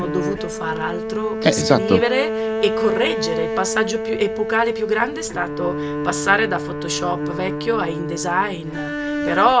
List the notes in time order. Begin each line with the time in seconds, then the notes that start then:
0.00 D3
0.36 A3
5.33 D3
8.73 D4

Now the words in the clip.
ho dovuto fare altro che eh, scrivere esatto. e correggere. Il passaggio più epocale più grande è stato passare da Photoshop vecchio a InDesign, però